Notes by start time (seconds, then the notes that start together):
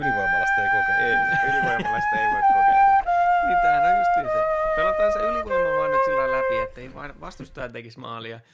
0.00 G5
1.82 G#5
2.41 G5
3.05 F5
4.23 D#5
5.49 C5